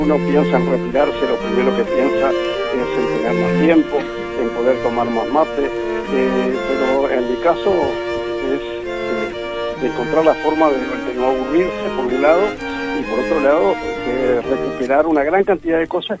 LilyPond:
<<
  \new Staff \with { instrumentName = "violin" } { \time 4/4 \tempo 4 = 129 c''2 d''4 dis''4 | c''4 d''4 c''2 | d''1~ | d''4 dis''4 f''4 d''4~ |
d''2. f''4 | d''4 g''2. | dis''2 f''4 g''4 | gis''4 f''2 dis''4 | }
  \new Staff \with { instrumentName = "violin" } { \time 4/4 a'2 ais'2 | c''4. ais'4. a'4 | f'1 | ais'2 c''4 ais'4~ |
ais'2. c''4 | ais'1 | c''4. ais'8 gis'4 ais'4 | c''4 ais'4. gis'8 g'4 | }
  \new Staff \with { instrumentName = "viola" } { \time 4/4 f'2. g'4 | f'4. g'16 gis'16 g'4 f'8 c'8 | ais1 | f'4 g'4 f'2~ |
f'1~ | f'4 dis'2.~ | dis'4 gis'8 fis'8 f'8 dis'8 cis'4 | dis'2 d'4 ais4 | }
  \new Staff \with { instrumentName = "cello" } { \time 4/4 f2 ais8 a8 g4 | a4 ais4 dis4 f4 | ais2 ais,4 ais4~ | ais8 a8 g4 a4 ais4~ |
ais2. a4 | ais4 dis4 dis'4 cis'4 | c'8 ais8 gis4 cis'8 c'8 ais4 | gis4 ais4 ais,4 dis4 | }
>>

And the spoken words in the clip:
uno piensa en retirarse, lo primero que piensa es en tener más tiempo, en poder tomar más mate, eh, pero en mi caso es eh, encontrar la forma de, no aburrirse, por un lado, y por otro lado, de recuperar una gran cantidad de cosas